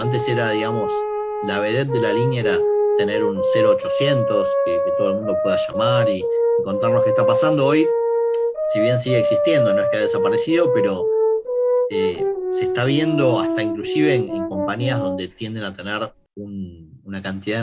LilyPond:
\new Staff \with { instrumentName = "horn" } { \time 4/4 \tempo 4 = 126 gis'1 | ais'4 gis'4. ais'8 c''4 | cis''2. dis''4 | cis''4 ais'4 c''2 |
ais'2 dis''4 d''4~ | d''4 ais'4 b'4 a'4 | b'4 a'8 g'8 fis'4 e'4~ | e'4 fis'4 e'8 d'8 cis'4 | }